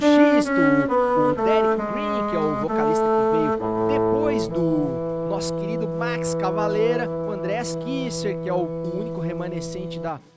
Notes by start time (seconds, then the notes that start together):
0.00 D4
0.44 C#4
0.88 B3
1.36 A3
1.77 G#3
2.67 A3
3.59 A2
4.47 E3